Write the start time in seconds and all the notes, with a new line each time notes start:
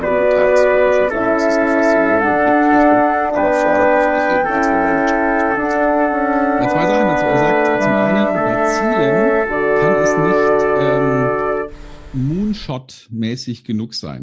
0.00 B3 F#4 B4 D5
1.09 C#4 E4 A4 E5
2.20 D4 F#5
3.34 B3 B4 G5
4.44 C#4 E4 A4
5.56 D4 F#5
6.11 C#4
6.63 B3 B4
7.24 A3
7.78 G3 E5
8.34 A3 A4
8.90 C#4
9.46 D3 F#4 D5